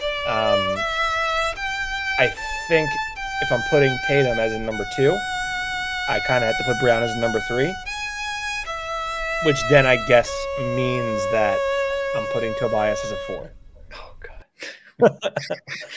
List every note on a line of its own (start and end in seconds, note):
0.00 0.75 D5
0.75 1.54 E5
1.56 2.35 G5
2.36 3.15 A5
3.15 4.70 G5
4.70 7.85 F#5
7.85 8.64 G#5
8.65 10.23 E5
10.25 13.41 C#5